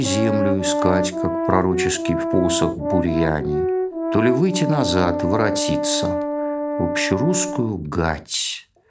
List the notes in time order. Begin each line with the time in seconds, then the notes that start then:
0.02 C#4
0.57 D4
1.11 E4
1.67 F#4
1.94 E4
2.78 D4
3.06 E4
3.37 F#4
3.91 E4
4.42 D4